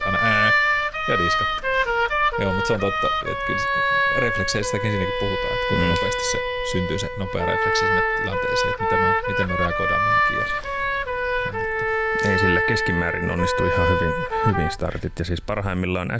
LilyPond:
\new Staff \with { instrumentName = "oboe" } { \time 4/4 \tempo 4 = 130 d''2 dis''4. c''8 | ais'8 d''8 ais'4 dis''4 cis''4~ | cis''2 b'2~ | b'1 |
a'2 b'4 a'4 | b'8 cis''8 d''2 cis''4 | b'4 a'2.~ | a'4 b'2 a'8 g'8 | }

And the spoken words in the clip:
aina ää, ja diskattu. Joo, mutta se on totta, että kyllä reflekseistäkin siinäkin puhutaan, että kuinka mm. nopeasti se syntyy se nopea refleksi sinne tilanteisiin, että miten me, miten me reagoidaan mihinkin. Ja se on totta. Ei sillä keskimäärin onnistu ihan hyvin, hyvin startit. Ja siis parhaimmillaan